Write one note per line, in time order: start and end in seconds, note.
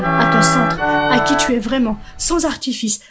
0.00 0.76 E3
0.00 0.77 C#4
0.00 0.75 G4
0.00 0.76 E5
0.76 1.51 D3
0.76 1.52 D4
0.76 1.13 F#4
0.76 1.51 F#5
1.16 1.53 E4